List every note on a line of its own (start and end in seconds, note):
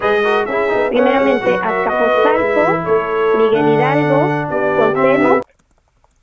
0.00 0.47 G#3
0.00 0.23 G#4
0.00 0.22 B4
0.00 0.45 D#5
0.24 0.48 F#4
0.24 0.45 A#4
0.45 0.70 C#4
0.45 0.68 E4
0.45 0.92 G#4
0.45 0.93 E5
0.68 0.94 B3
0.68 0.92 D#4
0.93 1.18 A#3
0.93 1.41 C#4
0.93 1.40 C#5
0.93 1.66 F#5
1.19 1.42 G#3
1.41 1.90 F#3
1.41 2.35 F#4
1.41 1.65 B4
1.66 1.88 A#4
1.66 1.88 E5
1.88 2.14 B3
1.88 2.83 B4
1.88 2.33 D#5
2.14 2.37 A3
2.33 2.60 G#3
2.33 3.52 E4
2.33 2.80 E5
2.60 2.83 E3
2.83 3.52 A3
2.83 4.48 A4
2.83 3.53 C#5
3.52 4.47 D3
3.52 4.94 D4
3.52 4.48 F#5
4.48 4.95 B3
4.48 5.43 G4
4.48 4.94 D5
4.94 5.42 C4
4.94 5.19 C4
4.94 5.42 E5
5.20 5.43 B3